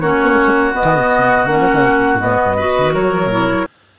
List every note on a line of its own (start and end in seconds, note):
0.00 0.73 A#3
0.00 0.72 C#4
0.00 2.56 F#4
0.00 0.73 C#5
0.72 1.45 B3
0.72 1.46 B3
0.72 1.45 D#5
1.45 2.19 A#3
1.45 2.18 C#4
1.45 2.18 F#5
2.18 2.55 B3
2.18 2.93 B3
2.18 2.93 D#5
2.56 3.30 F#4
2.56 2.93 B4
2.93 3.66 F#3
2.93 3.66 A#4
2.93 3.66 C#5
3.30 3.66 E4